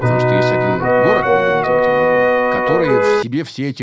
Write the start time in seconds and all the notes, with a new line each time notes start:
0.00 B2 D#4 F#4 B4
0.79 B3 F#4 B4 D#5
1.21 A#3 C#5 F#5
1.63 B3 B4 D#5
2.66 A#3
2.83 G#3 G#4 B4